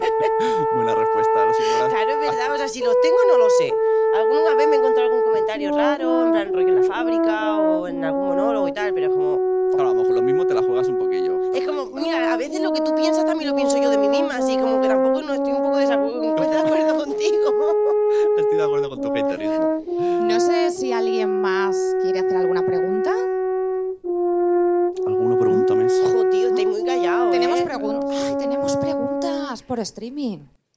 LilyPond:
\new Staff \with { instrumentName = "horn" } { \time 4/4 \tempo 4 = 65 a'2. b'4 | a'2 d'8 e'8 fis'8 e'8 | dis'8 cis'4 fis'2~ fis'8~ | fis'4 e'8 dis'4 cis'4 c'8~ |
c'8 cis'4 dis'4 gis'4.~ | gis'8 cis'8 dis'8 f'4 fis'4.~ | fis'2 f'4 fis'4~ | fis'4 f'4 cis'2 | }